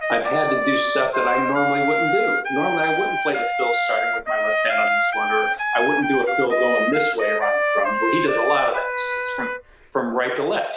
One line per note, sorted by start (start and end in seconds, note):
0.00 0.22 D#5
0.24 1.12 D5
1.12 1.55 C5
1.55 2.44 F5
2.44 3.33 G5
3.33 4.23 F5
4.25 4.69 D#5
4.69 5.12 F5
5.12 5.57 G5
5.58 6.02 G#5
6.03 6.25 G5
6.26 6.49 F5
6.49 6.93 D#5
6.93 7.15 F5
7.18 7.40 D#5
7.40 7.84 D5
7.84 8.27 C5
8.27 8.72 D5
8.73 9.63 B4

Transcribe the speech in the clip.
I've had to do stuff that I normally wouldn't do. Normally, I wouldn't play the fill starting with my left hand on this one, or I wouldn't do a fill going this way around the drums, where he does a lot of that. It's from from right to left.